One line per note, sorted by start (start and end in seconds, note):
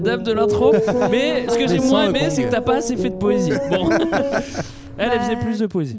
0.00 0.29 F#3
0.33 0.60 G#3
0.60 0.89 A3
0.91 1.47 B3
1.47 1.76 A#3
1.77 2.07 C4
2.11 2.36 C#4
2.36 2.64 B3
2.64 2.94 A#3
2.97 3.25 F#3
3.25 3.52 B3
3.52 3.81 C#4
3.83 4.12 E4
4.14 4.44 C#4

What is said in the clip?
dame de l'intro. Mais ce que j'ai moins aimé, c'est que t'as pas assez fait de poésie. Bon. Elle, elle Bah, faisait plus de poésie.